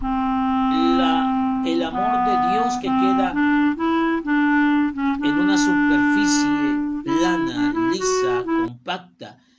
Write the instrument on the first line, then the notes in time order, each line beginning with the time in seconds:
clarinet
0.01 C4
1.90 B3
2.82 C4
3.31 D4
3.75 E4
4.23 D4
4.93 C#4
5.18 D4
7.04 E4
7.52 D4
7.72 E4
7.96 F#4
8.43 E4